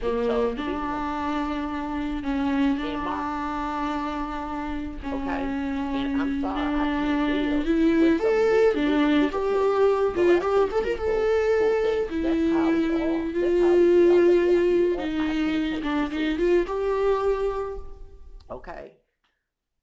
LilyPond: \new Staff \with { instrumentName = "viola" } { \time 4/4 \tempo 4 = 108 ais4 d'2. | cis'4 d'2.~ | d'4 cis'2~ cis'8. d'16~ | d'4.~ d'16 e'4 a'4 d'16~ |
d'8. g'4. f'8 g'8 a'16 ais'16 a'16~ | a'4.~ a'16 e'2~ e'16 | f'2. dis'4~ | dis'8 d'8 dis'8 f'8 g'2 | }